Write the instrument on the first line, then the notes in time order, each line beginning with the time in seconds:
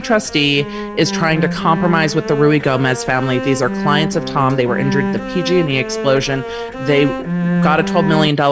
cello
0.00 C4
0.26 A#3
0.56 G#3
1.03 G3
1.30 F3
1.57 G3
2.08 A3
2.61 A#3
3.11 C4
3.65 G3
4.12 C3
4.67 G3
5.18 C4
5.70 A3
6.22 A#3
6.72 C4
7.25 F3
7.77 G3